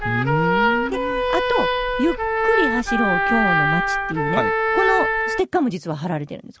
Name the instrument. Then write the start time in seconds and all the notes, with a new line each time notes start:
oboe
0.00 G#4
0.25 A#4
0.93 B4
2.17 A4
2.86 G4
4.15 A4